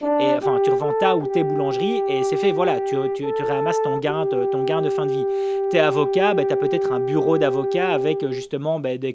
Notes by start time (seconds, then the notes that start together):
0.01 D4
0.41 G4
0.80 A4
1.21 G4
3.22 A4
4.05 G4